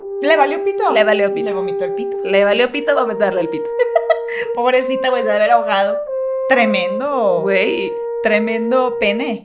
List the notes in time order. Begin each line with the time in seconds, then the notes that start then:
0.00 G4
2.71 A#4
4.73 C5
5.42 D5
6.06 C5
7.11 A#4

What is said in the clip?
¿Le valió pito? Le valió pito. Le vomitó el pito. Le valió pito vomitarle el pito. Pobrecita, güey, se debe haber ahogado. Tremendo. Güey. Tremendo pene.